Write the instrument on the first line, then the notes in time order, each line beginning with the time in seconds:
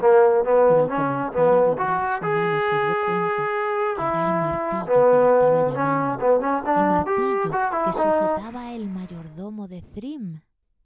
trombone
0.00 A#3
0.44 B3
0.88 C#4
1.32 B3
1.77 F#4
2.22 G#4
3.97 E4
4.86 B3
5.74 C#4
6.20 B3
6.40 C#4
6.65 D4
7.05 G4
7.52 F#4
7.71 E4
7.97 D#4